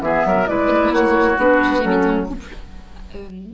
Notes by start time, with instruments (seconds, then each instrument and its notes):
0.00 bassoon E3, clarinet B3, oboe G#4, flute E5
0.25 bassoon F#3, oboe A#4
0.46 bassoon G#3, clarinet E4, oboe B4, flute D5
0.91 bassoon A#3, oboe F#4, flute C#5
1.38 bassoon B3, clarinet D4, flute B4
1.81 bassoon F#3, clarinet C#4, flute A4